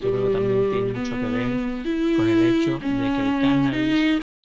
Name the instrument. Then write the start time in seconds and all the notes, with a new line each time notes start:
viola
0.02 G3
0.94 B3
1.85 E4
2.82 C#4
3.72 D#4